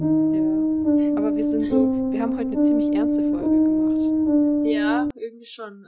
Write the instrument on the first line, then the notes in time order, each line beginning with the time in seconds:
tuba
0.00 D#4
0.84 D4
1.70 C4
2.54 D4
3.42 D#4
4.26 D4